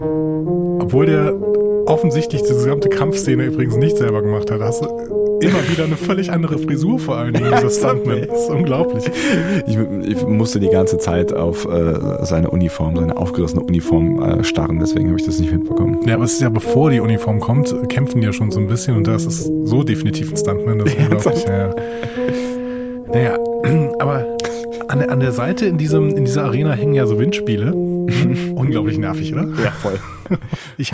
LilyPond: \new Staff \with { instrumentName = "tuba" } { \time 4/4 \tempo 4 = 65 dis8 f8 g8 gis8 ais8 gis8 g8 dis8 | gis4 ais8 gis8 fis8 f8 dis4 | gis4 ais8 b8 cis'4 b8 a8 | gis4 cis'4 b4 e'4 |
dis'4 e'4 ais4 b4 | fis8 e8 dis4 gis4 ais4 | b4 ais2 b4 | g4 gis4 f4 dis4 | }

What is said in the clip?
Obwohl der offensichtlich diese gesamte Kampfszene übrigens nicht selber gemacht hat. Hast du immer wieder eine völlig andere Frisur vor allen Dingen, dieser Stuntman. Das ist unglaublich. Ich, ich musste die ganze Zeit auf äh, seine Uniform, seine aufgerissene Uniform äh, starren, deswegen habe ich das nicht mitbekommen. Ja, aber es ist ja bevor die Uniform kommt, kämpfen die ja schon so ein bisschen und da ist so definitiv ein Stuntman, das ist unglaublich. Ja, ja. Naja, aber an, der- an der Seite in diesem, in dieser Arena hängen ja so Windspiele. Hm? Unglaublich nervig, oder? Ja, voll. Ich